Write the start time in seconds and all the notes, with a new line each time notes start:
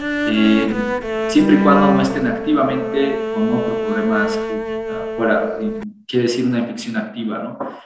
0.00 D4
0.34 C#4
0.71 B3
1.02 A3
1.38 G3
2.06 A3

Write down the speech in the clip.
eh, siempre y cuando no estén activamente con otro problema salud fuera, quiere decir una infección activa, ¿no?